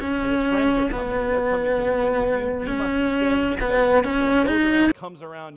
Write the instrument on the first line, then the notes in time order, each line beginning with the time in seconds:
cello
0.00 C#4
0.91 B3
2.66 C#4
3.60 B3
4.04 C#4
4.46 D#4